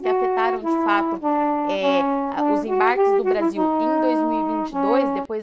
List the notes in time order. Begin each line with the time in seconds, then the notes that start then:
0.00 F#4
0.59 E4
1.19 D4
1.78 C#4
2.35 D4
2.66 F#4
2.93 G4
3.21 F#4
3.37 E4
3.53 D#4
4.69 C#4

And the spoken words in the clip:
que afetaram de fato é, os embarques do Brasil em 2022, depois